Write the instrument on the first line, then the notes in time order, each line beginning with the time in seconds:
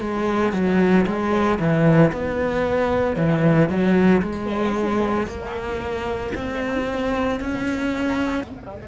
cello
0.00 G#3
0.53 F#3
1.06 G#3
1.59 E3
2.12 B3
3.16 E3
3.69 F#3
4.22 G#3
5.27 A#3
6.34 C4
7.40 C#4